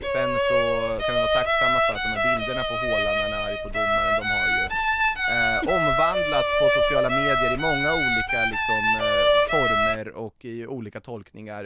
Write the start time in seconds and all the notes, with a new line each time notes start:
0.02 C#5
0.98 D#5
1.46 E5
1.94 F#5
2.16 E5
2.38 D#5
3.74 E5
4.21 F#5
4.69 A5
5.15 F#5
5.68 E5
6.12 D5
7.08 E5
7.58 F#5
8.28 G5
8.52 A5
8.99 D5
9.48 E5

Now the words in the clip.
Sen så kan vi vara tacksamma för att de här bilderna på Haaland när han är arg på domaren, de har ju eh, omvandlats på sociala medier i många olika liksom eh, former och i olika tolkningar,